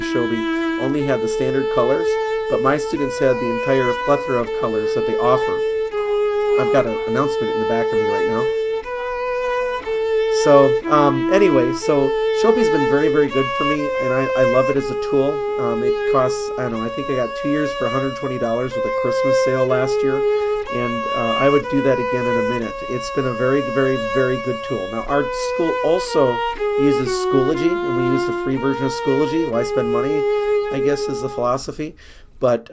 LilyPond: \new Staff \with { instrumentName = "violin" } { \time 4/4 \tempo 4 = 61 e'4 a'2 b'4~ | b'8 a'4. gis'4 a'4~ | a'4 b'4 a'4 e'4 | a'4. cis''8 c''4 gis'4~ |
gis'4 cis''2 c''4 | gis'4 cis''4 b'4 cis''4~ | cis''4. b'4 ais'8 gis'8 fis'8 | f'4 ais'4 gis'2 | }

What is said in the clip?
Showbie only had the standard colors, but my students had the entire plethora of colors that they offer. I've got an announcement in the back of me right now. So um, anyway, so Showbie's been very, very good for me, and I, I love it as a tool. Um, it costs I don't know I think I got two years for $120 with a Christmas sale last year, and uh, I would do that again in a minute. It's been a very, very, very good tool. Now our school also uses Schoology, and we use the free version of Schoology. Why spend money? I guess is the philosophy. But